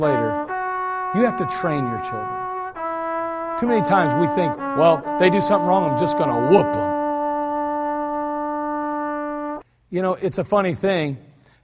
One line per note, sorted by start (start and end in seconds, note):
0.03 0.48 D4
0.48 2.75 F#4
2.75 3.65 E4
3.65 4.57 D4
4.57 5.03 C#4
5.03 9.61 D4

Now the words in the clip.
later. You have to train your children. Too many times we think, well, they do something wrong, I'm just going to whoop them. You know, it's a funny thing